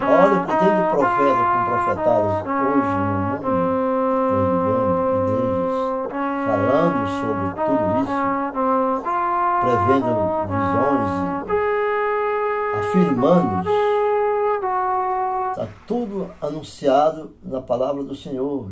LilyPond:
\new Staff \with { instrumentName = "trombone" } { \time 4/4 \tempo 4 = 123 cis'4 dis'4 f'2 | dis'4 cis'2 c'4~ | c'1~ | c'8 cis'2. dis'8~ |
dis'8 cis'4 c'4 f'4.~ | f'8 dis'4 cis'2 gis'8~ | gis'2. fis'4 | gis'2 fis'2 | }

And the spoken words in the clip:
Olha o que tem de profeta com profetadas hoje no mundo, nós vivemos, igrejas, falando sobre tudo isso prevendo visões, afirmando. Está tudo anunciado na palavra do Senhor.